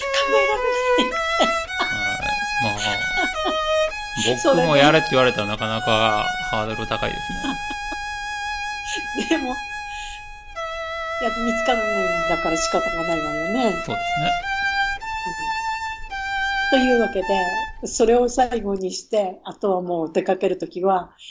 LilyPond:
\new Staff \with { instrumentName = "violin" } { \time 4/4 \tempo 4 = 108 cis''4 b'4 e''4 fis''4 | gis''4 fis''4 dis''4 gis''4~ | gis''2 fis''2 | gis''1~ |
gis''2. e''4~ | e''1~ | e''4 f''4 g''4 a''4~ | a''4 g''2 a''4 | }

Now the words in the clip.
えられない。はい。まあ、僕もやれって言われたらなかなかハードル高いですね。でも、やっと見つかんないんだから仕方がないわよね。そうですね。うん、というわけで、それを最後にして、あとはもう出かけるときは、